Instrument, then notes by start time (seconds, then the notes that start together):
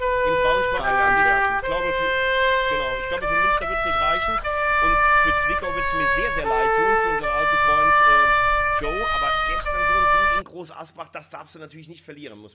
oboe
0.00 B4
0.82 G4
1.62 C5
3.20 D5
3.60 E5
4.44 D5
5.61 C#5
6.43 A4
7.22 D5
8.82 D#5
9.64 D5